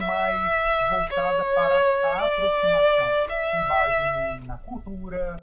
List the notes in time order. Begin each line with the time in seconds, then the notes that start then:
0.00 E5
1.10 C#5
2.18 D5
3.29 E5